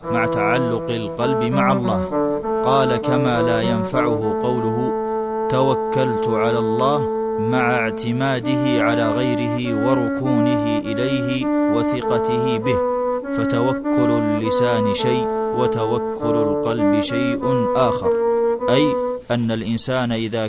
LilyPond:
\new Staff \with { instrumentName = "bassoon" } { \time 4/4 \tempo 4 = 100 e2 a8 g8 fis8 d8 | a4 d8 e8 fis8 d8 a4~ | a1~ | a2 d'2 |
cis'4 d'4 cis'4 d'4 | a4 b4 cis'4 d'4 | b4 a2 d4 | d'8 cis'8 b4 ais4 b4 | }